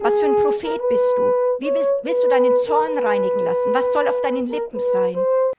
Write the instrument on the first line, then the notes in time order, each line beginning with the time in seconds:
horn
0.00 G#4
0.63 A#4
0.79 B4
1.62 C#5
2.05 B4
2.67 A#4
2.85 B4
4.49 A#4
4.73 B4
5.13 C5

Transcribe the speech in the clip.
Was für ein Prophet bist du? Wie willst, willst du deinen Zorn reinigen lassen? Was soll auf deinen Lippen sein?